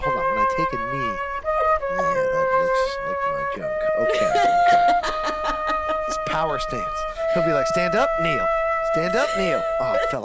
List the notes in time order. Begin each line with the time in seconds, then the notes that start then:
0.01 C5
0.69 C#5
1.43 D#5
1.80 C#5
2.15 C5
2.85 C#5
3.59 D#5
4.30 F5
5.01 D#5
7.15 E5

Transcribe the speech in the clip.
hold on. When I take a knee, yeah, that looks like my junk. Okay, okay. It's power stance. He'll be like, stand up, kneel. Stand up, kneel. Oh, it fell